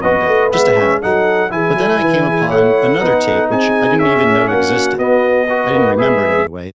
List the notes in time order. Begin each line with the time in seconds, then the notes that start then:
0.00 B3 F#4 B4 D#5
0.27 A3
0.50 G#3 B3 E5
0.79 C#4
1.01 F#3 D#4 A4 F#5
1.49 E3 E4 G#4 G#5
1.74 F#3 A4
1.99 E3 B4
2.27 G#4
2.46 A3 C#5 F#5
2.98 B3 D#4 B4
3.24 A4
3.50 C4 G#4 G#5
3.98 C#4 E5
4.47 A#3 F#4 F#5
4.97 B3 D#5
5.47 F#4 B4
5.73 A#3
5.97 G#3 G#4 E5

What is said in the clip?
one day, just to have. But then I came upon another tape, which I didn't even know existed. I didn't remember it anyway.